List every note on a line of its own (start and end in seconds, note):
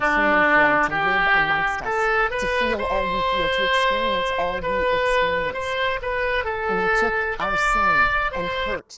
0.00 0.89 D4
0.89 1.82 G4
1.84 2.30 A4
2.30 2.76 B4
2.77 4.62 C5
4.62 5.53 B4
5.53 5.99 C5
6.02 6.44 B4
6.44 7.36 A4
7.40 8.31 D5
8.31 8.77 C5